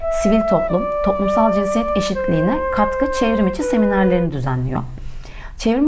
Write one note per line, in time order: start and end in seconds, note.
0.00 0.68 E5
0.68 2.13 D5
2.14 3.58 C5
3.58 4.30 B4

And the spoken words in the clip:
sivil toplum, toplumsal cinsiyet eşitliğine katkı çevrim içi seminerlerini düzenliyor. Çevrim